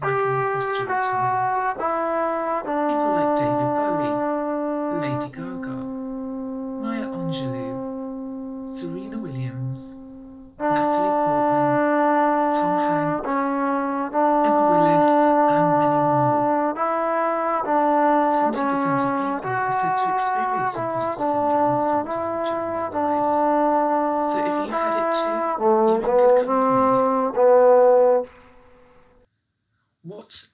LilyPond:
\new Staff \with { instrumentName = "trombone" } { \time 4/4 \tempo 4 = 68 g'4 fis'4 e'4 d'4~ | d'2 c'2~ | c'1 | d'2. cis'4 |
d'2. e'4 | d'4 cis'4 fis'4. e'8 | d'4 e'4 d'2 | e'4 a8 b8 c'4 b4 | }